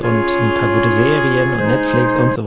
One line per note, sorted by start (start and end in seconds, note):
0.00 1.57 C#3
0.00 1.58 F4
0.00 2.36 G#4
0.00 1.58 C#5
1.57 2.36 G#3
1.57 2.36 D#4
1.57 2.36 C5